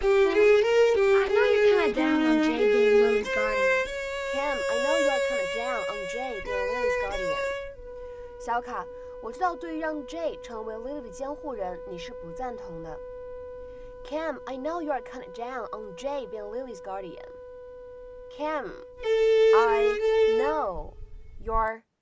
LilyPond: \new Staff \with { instrumentName = "violin" } { \time 4/4 \tempo 4 = 93 g'8 gis'8 ais'8 g'8 gis'4 dis'4 | gis'4 c''4 cis''2~ | cis''2 b'4 cis''4 | b'1~ |
b'1~ | b'1~ | b'1~ | b'4. a'4 gis'8 a'4 | }